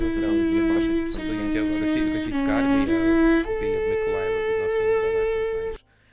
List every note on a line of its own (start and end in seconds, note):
0.00 1.15 E4
1.17 2.31 D#4
2.31 2.87 C#4
2.87 3.44 E4
3.44 5.75 A4